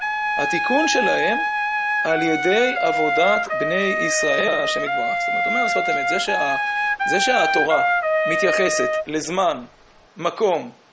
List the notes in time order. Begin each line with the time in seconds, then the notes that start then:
0.00 G#5
2.08 F#5
2.75 F5
3.49 D#5
4.86 F5
6.26 G#5
6.98 G5
7.69 F5
8.02 D#5